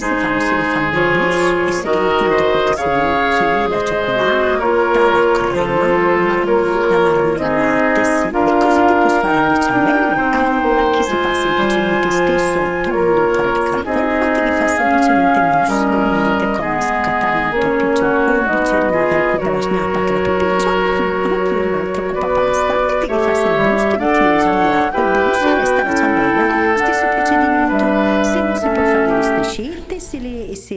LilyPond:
<<
  \new Staff \with { instrumentName = "flute" } { \time 4/4 \tempo 4 = 65 c''4 cis''4 dis''4 f''4 | dis''4 cis''4 c''4 cis''4 | dis''4 f''4 g''2 | gis''2 cis''4 dis''4 |
f''4 dis''2 cis''4 | dis''4 cis''2. | d''4 e''4 fis''4 g''4~ | g''4 fis''4 e''2 | }
  \new Staff \with { instrumentName = "oboe" } { \time 4/4 gis'2 ais'8 c''8 cis''4 | c''4 ais'4 a'4 ais'4 | gis'4 ais'2 c''4~ | c''2 ais'4 gis'4~ |
gis'4 ais'4 gis'4. fis'8~ | fis'8 gis'8 ais'2. | b'4 cis''4 d''8 cis''8 b'4 | a'2 b'4 a'8 g'8 | }
  \new Staff \with { instrumentName = "clarinet" } { \time 4/4 dis'4 f'4 fis'4 gis'4~ | gis'8 fis'8 f'2. | dis'4 f'4 dis'2 | f'2. dis'4 |
cis'2 b4 cis'4 | dis'8 f'8 fis'2.~ | fis'4 g'4 a'4 g'8 fis'8 | e'4 d'2 cis'4 | }
  \new Staff \with { instrumentName = "bassoon" } { \time 4/4 gis4 f4 dis4 cis4 | gis4 ais4 f4 ais4 | c'4 d'4 dis'8 d'8 c'8 ais8 | gis8 g8 f4 ais4 c'4 |
cis'4 g4 gis4 ais4 | b4 fis2. | b4 a8 g8 d'4 e'8 d'16 b16 | cis'8 a8 d'4 g4 a4 | }
>>